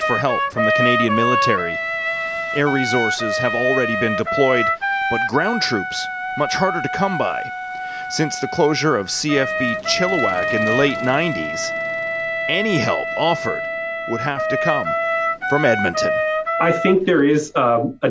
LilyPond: \new Staff \with { instrumentName = "trumpet" } { \time 4/4 \tempo 4 = 113 dis''8 cis''8 dis''4 cis''4 e''4~ | e''4 fis''4 dis''2 | e''4 g''4 fis''2~ | fis''1~ |
fis''4. dis''4 e''4 dis''8~ | dis''8 e''2.~ e''8~ | e''2. dis''4 | e''4 fis''4 dis''4 e''4 | }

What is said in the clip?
for help from the Canadian military. Air resources have already been deployed but ground troops much harder to come by. Since the closure of CFB Chilliwack in the late 90s, any help offered would have to come from Edmonton. I think there is um, a